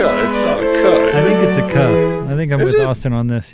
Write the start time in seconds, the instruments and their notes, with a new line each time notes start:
0.00 cello G#3, viola B3, violin B4 E5
0.32 violin D5
0.56 cello A3, viola E4, violin A4 C5
1.13 cello F#3, viola A3, violin D5
1.67 cello E3, viola E4, violin G#4 B4